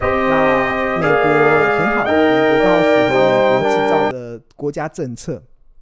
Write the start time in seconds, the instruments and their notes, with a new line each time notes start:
0.00 tuba C4, trombone G4, horn C5, trumpet D#5
1.02 tuba A#3, trombone G#4, horn D5, trumpet F5
1.57 tuba G#3
2.05 tuba D#4, trombone A#4, horn D#5, trumpet G5
2.59 horn D5
3.08 tuba G3, trombone D#4, horn C5
3.59 trombone D4, horn A#4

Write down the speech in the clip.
那美国很好啦，美国刚好符合美国制造的国家政策。